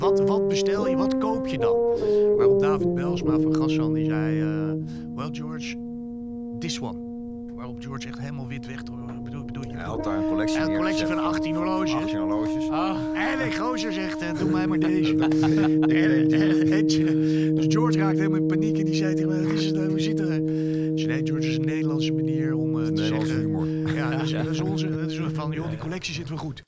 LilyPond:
\new Staff \with { instrumentName = "tuba" } { \time 4/4 \tempo 4 = 75 g4 c'4 ais8 gis8 g8 f8 | dis2 ais2~ | ais1~ | ais8 dis'2.~ dis'8~ |
dis'2 dis2~ | dis1~ | dis1~ | dis1 | }